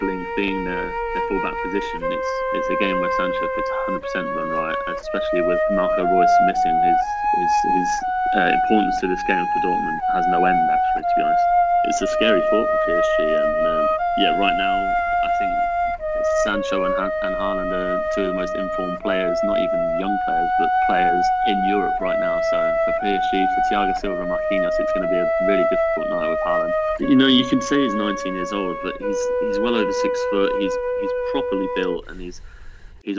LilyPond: \new Staff \with { instrumentName = "flute" } { \time 4/4 \tempo 4 = 60 ais'2 c''2 | cis''4 dis''4 f''8 fis''8 gis''4 | fis''4 gis''4 fis''4 f''4 | dis''2 f''2 |
dis''8 cis''8 dis''2 e''4 | fis''2 e''4 fis''4 | dis''4 e''4 dis''4 cis''4~ | cis''4 b'2. | }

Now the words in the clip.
link being their, their fullback position, it's it's a game where Sancho could 100% run right, especially with Marco Reus missing. His his his uh, importance to this game for Dortmund has no end, actually, to be honest. It's a scary thought for PSG. And um, yeah, right now, I think Sancho and ha- and Haaland are two of the most informed players, not even young players, but players in Europe right now. So for PSG, for Thiago Silva and Marquinhos, it's going to be a really difficult night with Haaland. You know, you can say he's 19 years old, but he's he's well over six foot. He's he's properly built, and he's he's